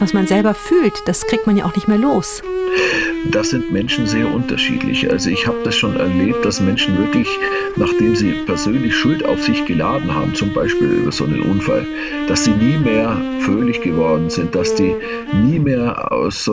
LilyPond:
\new Staff \with { instrumentName = "viola" } { \time 4/4 \tempo 4 = 124 dis'4 gis'4. a'8 gis'4~ | gis'4 fis'4 e'2 | d'4 c'2 ais4 | c'4 ais8 c'8 d'4 g'4 |
f'4 dis'8 d'8 dis'4 d'4 | dis'2 f'4 dis'4~ | dis'4 d'4 dis'8 d'8 c'4 | ais2 a4 ais8 d'8 | }